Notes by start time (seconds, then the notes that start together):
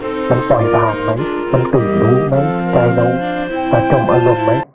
0.00 C4 D#4 A4 C5
0.57 A#3 F4 A#4 D5
0.86 D#4 C5
1.14 G#3 D4 F4 A#4
1.47 C4
1.71 G3 A#3 G4 D#5
2.31 F3 C4 A4 F5
2.65 A#4
2.93 C5
3.20 D4
3.49 C4 E4 G5
4.06 F4 A5
4.35 E4